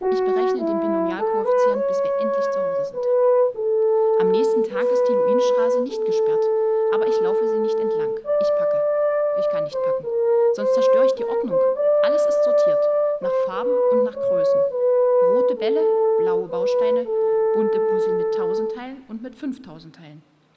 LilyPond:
\new Staff \with { instrumentName = "horn" } { \time 4/4 \tempo 4 = 102 fis'4 e'4 a'8 b'8 cis''4~ | cis''4 b'4 a'2 | b'2 a'2~ | a'2 d''2~ |
d''8 c''8 ais'4 c''4 ais'8 c''8 | d''2~ d''8 c''8 b'4 | cis''4 b'4. a'4. | b'4 a'2. | }